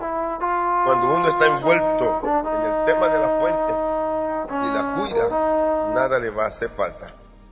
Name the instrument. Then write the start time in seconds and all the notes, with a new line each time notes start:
trombone
0.00 E4
0.40 F4
1.61 D#4
2.24 D4
2.44 D#4
4.49 C#4
5.10 A#3
5.30 D#4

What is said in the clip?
Cuando uno está envuelto en el tema de la fuente y la cuida, nada le va a hacer falta.